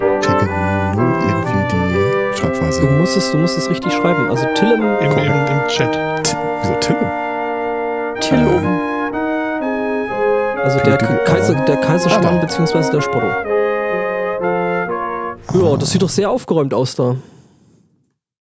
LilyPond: <<
  \new Staff \with { instrumentName = "trumpet" } { \time 4/4 \tempo 4 = 125 g'8 a'8 b'4 c''4 d''4~ | d''4 e''2. | f''4 g''4 f''2 | g''4 f''2.~ |
f''4 g''4 gis''4 fis''4 | gis''2 f''4 fis''4 | gis''2 fis''4 f''4 | dis''2 f''4 cis''4 | }
  \new Staff \with { instrumentName = "horn" } { \time 4/4 d'4 g'2~ g'8 a'8 | b'4 c''2. | ais'2 c''4 ais'4~ | ais'1~ |
ais'1 | gis'4 c''4 cis''2 | c''2 ais'4 gis'8 ais'8 | c''2. ais'4 | }
  \new Staff \with { instrumentName = "trombone" } { \time 4/4 b8 c'8 d'4 e'4 d'4 | g'1 | f'4 dis'8 d'8 dis'4 d'4 | dis'4 d'2.~ |
d'4 dis'4 f'4 dis'4~ | dis'4 gis'2 ais'4 | dis'4 f'8 dis'8 cis'8 dis'8 f'8 fis'8 | gis'2 a'4 f'4 | }
  \new Staff \with { instrumentName = "tuba" } { \time 4/4 g2 e4 b,4 | g4 c'2. | d'4 dis'4 gis4 ais4 | dis4 ais2.~ |
ais4 dis'4 d'4 dis'4 | c'4 gis4 cis'4 ais4 | c'4 f4 ais8 c'8 cis'4 | gis4 fis4 f4 ais4 | }
>>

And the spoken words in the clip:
Kriege null irgendwie die Schreibweise. Du musst es, du musst es richtig schreiben. Also Tillem, Im, im, Im Chat. T wieso Tillem? Tillum. also der. Kaiser, der Kaiserschmarrn Ah, beziehungsweise der Spotto. Ja, das sieht doch sehr aufgeräumt aus da.